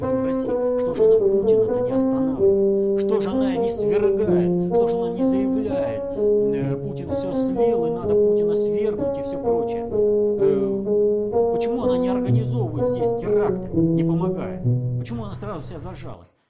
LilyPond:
\new Staff \with { instrumentName = "tuba" } { \time 4/4 \tempo 4 = 127 c'4 b4 a8 g8 a8 b8 | c'4 g2 c'8 ais8 | gis8 g8 f4 ais4 c'4 | cis'4 gis4 cis4 cis'8 c'8 |
ais4 gis2 cis'4 | ais4 gis4 g4 gis4 | ais4 b4 b,4 b8 ais8 | gis8 fis8 e4 fis4 b,4 | }